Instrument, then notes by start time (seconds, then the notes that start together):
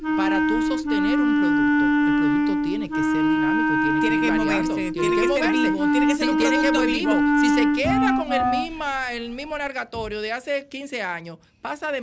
clarinet
0.00 D#4
0.83 D4
2.88 D#4
4.94 F4
5.35 D#4
5.76 D4
6.17 D#4
7.00 D4
7.81 C4
8.25 B3